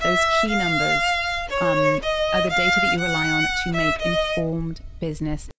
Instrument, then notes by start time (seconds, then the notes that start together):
violin
0.00 E5
0.47 F5
1.50 C#5
2.02 D#5
2.49 F5
2.97 F#5
3.73 E5
3.98 D#5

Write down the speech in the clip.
Those key numbers um, are the data that you rely on to make informed business